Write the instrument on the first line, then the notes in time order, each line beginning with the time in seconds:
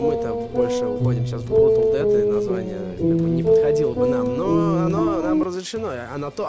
tuba
0.00 A#3
0.53 B3
0.99 B2
1.50 A3
1.98 G#3
2.46 F#3
3.00 E3
3.44 A3
3.96 B3
4.46 E3
4.96 E4
5.20 D#4